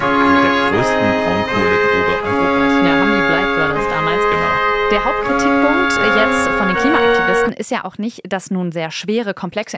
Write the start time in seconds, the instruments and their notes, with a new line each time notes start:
0.00 double bass C#4, trombone F4, trumpet G#4, oboe C#5
0.72 double bass C4, trombone D#4, oboe D#5
1.47 double bass G#3, trombone G#4, trumpet C5
2.23 double bass C#4, trumpet C#5, oboe F5
3.74 double bass G#3, trumpet C5, oboe D#5
5.23 double bass C#4, trumpet C#5, oboe F5
6.00 double bass C4
6.73 double bass A#3, trombone A#4, oboe F#5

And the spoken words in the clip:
eine der größten Braunkohlegrube Europas. Ja, Hambi bleibt war das damals. Genau. Der Hauptkritikpunkt jetzt von den Klimaaktivisten ist ja auch nicht, dass nun sehr schwere, komplexe